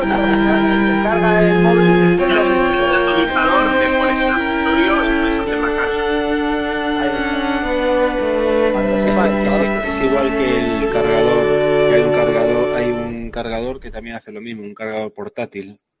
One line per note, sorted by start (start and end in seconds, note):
0.00 1.11 G3
0.00 1.08 E4
0.00 1.09 A#4
0.00 1.09 G5
1.08 2.18 F3
1.08 3.26 F4
1.08 2.17 G#4
1.08 2.18 G#5
2.17 2.72 C4
2.17 3.27 C#5
2.17 5.45 G5
2.74 3.28 A#3
3.26 4.36 C4
3.26 4.34 D#4
3.26 4.37 C5
4.34 5.45 C#4
4.34 5.43 E4
4.34 4.92 A#4
4.94 7.65 A4
5.45 9.81 D4
5.45 7.12 D4
5.45 8.74 F#5
7.12 7.62 C#4
7.62 8.16 B3
7.62 9.82 B4
8.20 8.73 A3
8.73 9.82 G3
8.73 10.93 E5
9.82 10.88 A3
9.82 10.90 C#4
9.82 13.10 A4
10.88 13.06 D3
10.88 13.08 F#4
10.88 13.11 D5